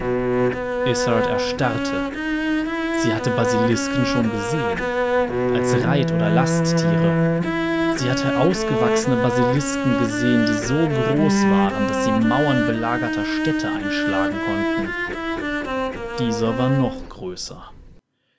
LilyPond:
\new Staff \with { instrumentName = "cello" } { \time 4/4 \tempo 4 = 113 b,4 b2 cis'4 | dis'4 e'4 b4 cis'4 | ais4 b4 b,4 e4~ | e2 e'4 cis'4 |
a4 b4 cis'4 d'4 | ais8 a8 g4 c'4 d'4 | dis'2 d'4 e'4 | f'8 e'8 d'8 c'8 ais4 c'4 | }